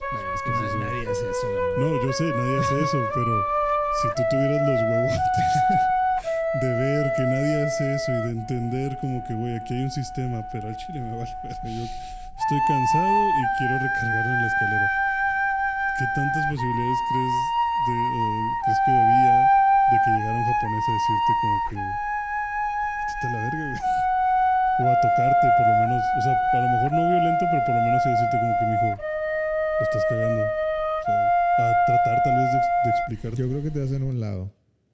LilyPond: \new Staff \with { instrumentName = "flute" } { \time 4/4 \tempo 4 = 58 cis''4 b'4 cis''4 d''4 | e''4 fis''4 e''2 | fis''1 | a''4 g''2. |
ais''2 g''4. gis''8 | ais''4 gis''2 fis''4 | f''4 fis''4 f''2 | dis''2 f''2 | }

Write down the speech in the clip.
Bueno, es que na- nadie hace eso, Gama. No, yo sé, nadie hace eso, pero si tú tuvieras los huevotes de ver que nadie hace eso y de entender como que, güey, aquí hay un sistema, pero al chile me vale ver. Yo estoy cansado y quiero recargarme en la escalera. ¿Qué tantas posibilidades crees de, o crees que había de que llegara un japonés a decirte como que quítate la verga, güey? O a tocarte, por lo menos. O sea, a lo mejor no violento, pero por lo menos sí decirte como que, mijo, la estás cagando. O sea, a tratar tal vez de, de explicarte. Yo creo que te hacen un lado.